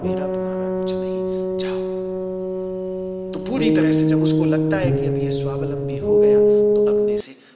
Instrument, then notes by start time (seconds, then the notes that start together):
tuba
0.02 F#3
3.56 D#3
4.83 C#3
6.01 G#3